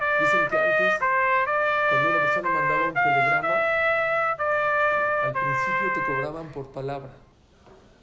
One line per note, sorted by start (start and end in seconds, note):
0.00 0.48 D5
0.51 0.99 D#5
1.00 1.46 C5
1.46 2.43 D5
2.44 2.92 C5
2.95 3.42 F5
3.42 4.38 E5
4.38 5.34 D5
5.34 6.30 C5